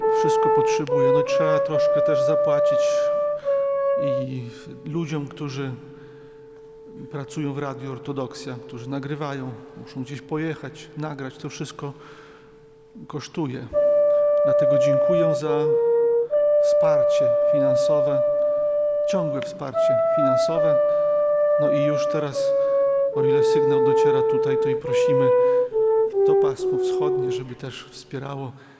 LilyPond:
\new Staff \with { instrumentName = "horn" } { \time 4/4 \tempo 4 = 70 a'4 b'8 cis''8 d''2 | cis''4 a'2.~ | a'1~ | a'1 |
d''2 ais'4 d''4~ | d''2. e''4 | d''2 cis''4 a'4~ | a'4 b'4 a'8 g'8 fis'4 | }